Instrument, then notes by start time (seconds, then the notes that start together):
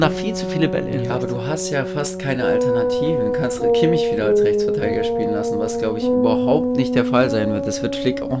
tuba
0.01 F#3
2.38 B3
3.59 A#3
4.20 G#3
4.80 A#3
6.00 B3
7.20 C#4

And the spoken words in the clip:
da viel zu viele Bälle hin. Ja, aber du hast ja fast keine Alternativen. Du kannst Kimmich wieder als Rechtsverteidiger spielen lassen, was glaube ich überhaupt nicht der Fall sein wird. Das wird Flick auch